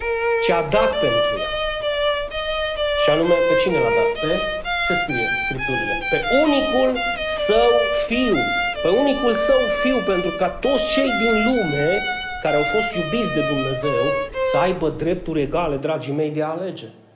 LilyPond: \new Staff \with { instrumentName = "violin" } { \time 4/4 \tempo 4 = 130 ais'4. c''8 d''4 dis''4 | d''4 dis''4 d''4 c''4 | ais'4 dis''4 f''4 g''4 | gis''4 g''8 f''8 dis''4 f''8 dis''8 |
d''4. dis''8 f''4 d''4~ | d''2. dis''4 | f''4 fis''2 f''4 | dis''2 cis''4 c''4 | }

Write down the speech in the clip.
Ce a dat pentru ea. Și anume, pe cine l-a dat? Pe, ce scrie Scripturile? Pe unicul său fiu. Pe unicul său fiu, pentru ca toți cei din lume care au fost iubiți de Dumnezeu să aibă drepturi egale, dragii mei, de a alege.